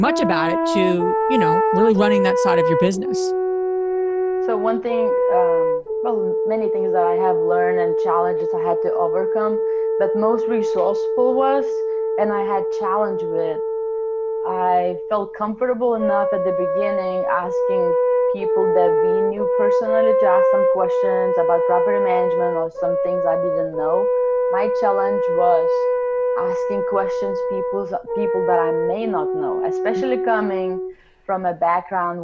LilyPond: \new Staff \with { instrumentName = "horn" } { \time 4/4 \tempo 4 = 62 e'4 a'4 b'4 fis'4~ | fis'4 b'4 a'2~ | a'1~ | a'1~ |
a'8 cis''4. b'4 a'4 | b'8 c''4 b'2 cis''8~ | cis''8 b'2.~ b'8~ | b'4 ais'4 fis'2 | }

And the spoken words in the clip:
much about it to you know really running that side of your business. So one thing um, well many things that i have learned and challenges i had to overcome but most resourceful was and i had challenge with i felt comfortable enough at the beginning asking people that we knew personally to ask some questions about property management or some things i didn't know. My challenge was asking questions people people that i may not know especially coming from a background